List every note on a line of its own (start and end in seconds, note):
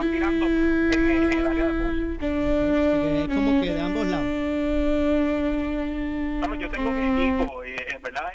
0.00 2.18 E4
2.21 3.28 D4
3.28 3.65 C#4
3.67 6.75 D4
6.75 7.48 C4